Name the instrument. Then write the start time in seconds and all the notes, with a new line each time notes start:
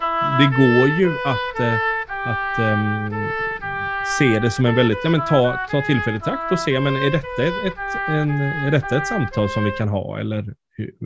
oboe
0.00 E4
0.50 A4
1.03 B4
1.54 A4
2.07 G4
3.10 A4
3.60 G4
4.64 A4
4.91 B4
5.15 E4
5.43 F#4
5.68 G#4
6.20 E4
6.69 C5
7.22 B4
7.76 G4
8.27 G#4
8.81 G4
9.31 C5